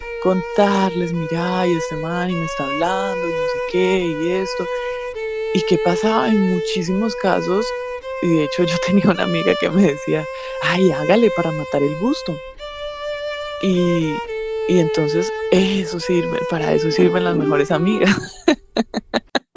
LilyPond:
\new Staff \with { instrumentName = "violin" } { \time 4/4 \tempo 4 = 105 ais'2 b'2 | cis''4 b'4. ais'8 b'4~ | b'4 a'2. | b'2 c''2 |
d''4 c''2.~ | c''2 d''2 | c''8 ais'8 a'2. | b'4 a'4. g'8 fis'4 | }